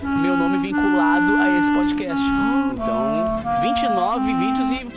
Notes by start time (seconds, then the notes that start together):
0.00 C#4
0.69 D4
2.05 C#4
2.76 A3
3.42 A#3
4.11 C4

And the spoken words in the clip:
meu nome vinculado a esse podcast. Então, 29 vídeos e.